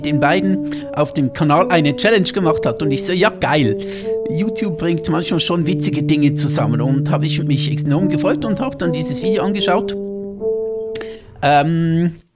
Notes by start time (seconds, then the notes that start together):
0.00 D4
0.78 C#4
1.56 B3
2.41 A3
2.79 G3
3.17 F#3
3.61 G3
4.01 A3
5.60 D3
7.98 D4
8.40 C#4
8.83 B3
9.20 A3
9.58 G3
10.39 A3